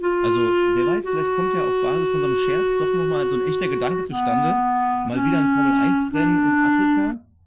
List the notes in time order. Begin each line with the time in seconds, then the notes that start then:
0.00 F4
1.02 F#4
4.08 B3
5.12 C#4
6.11 D4